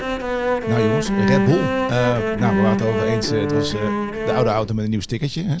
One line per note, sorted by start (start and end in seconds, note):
0.00 0.20 C4
0.20 0.62 B3
0.62 1.05 A3
1.07 1.50 G3
1.50 1.93 C4
1.94 2.16 B3
2.16 2.38 A3
2.39 2.79 G3
2.79 3.23 A3
3.26 3.70 D3
3.70 4.13 G#3
4.13 4.56 A3